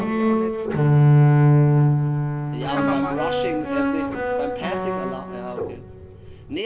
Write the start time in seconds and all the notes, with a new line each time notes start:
0.00 A3
0.73 D3
2.67 C#4
3.15 B3
3.64 C#4
4.13 B3
4.61 F#3